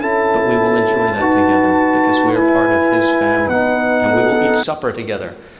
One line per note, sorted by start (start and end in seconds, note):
0.00 1.17 C#4
0.00 1.17 E4
0.00 1.15 A4
0.00 2.31 A5
1.18 2.32 D#4
1.18 2.36 F#4
1.18 4.06 B4
2.32 3.47 E4
2.32 3.51 E4
2.32 3.49 G#5
3.48 4.63 B3
3.48 4.63 D#4
3.48 4.63 F#5
4.06 4.63 A4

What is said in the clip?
But we will enjoy that together because we are part of his family. And we will eat supper together,